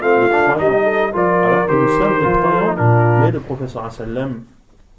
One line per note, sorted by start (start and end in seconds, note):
0.00 0.56 A3
0.00 0.29 C4
0.00 0.55 F4
0.00 0.56 F5
0.31 0.56 D4
0.56 1.13 G3
0.56 1.11 D#4
0.56 0.83 G4
0.56 1.14 D#5
0.83 1.10 A4
1.12 1.66 F3
1.12 1.67 F4
1.12 2.49 A#4
1.12 1.67 D5
1.66 2.21 D#3
1.66 2.22 G4
1.66 2.76 C5
2.22 2.78 F3
2.22 2.64 F4
2.49 2.76 A4
2.64 2.77 D#4
2.76 3.33 A#2
2.76 3.32 D4
2.76 3.33 F4
2.76 3.31 A#4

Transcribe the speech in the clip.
les croyants? Alors que nous sommes les croyants? Mais le professeur sallam